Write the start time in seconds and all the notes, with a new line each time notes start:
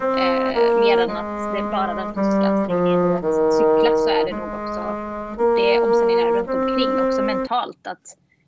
0.00 C4
0.54 A#3
1.06 G#3
2.15 G3
2.67 F3
3.21 D#3
4.30 G#3
5.37 A#3
6.46 C4